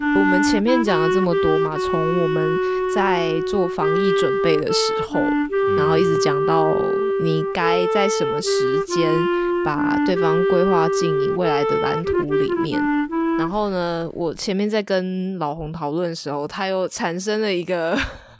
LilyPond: \new Staff \with { instrumentName = "clarinet" } { \time 4/4 \tempo 4 = 142 d'4. e'8 fis'4 g'4 | fis'1~ | fis'4 g'2 a'4 | d'4 g'2.~ |
g'2 a'2 | g'4 f'2 d'4 | g'2. a'4~ | a'8 g'16 f'16 g'8 f'16 e'16 d'4 e'4 | }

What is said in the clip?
我们前面讲了这么多嘛，从我们在做防疫准备的时候，嗯然后一直讲到你该在什么时间把对方规划进你未来的蓝图里面。然后呢，我前面在跟老洪讨论的时候，他又产生了一个